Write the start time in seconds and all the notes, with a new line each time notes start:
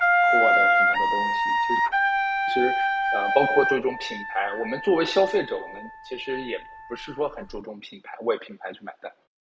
0.00 F5
0.94 A#5
1.91 G5
3.81 A5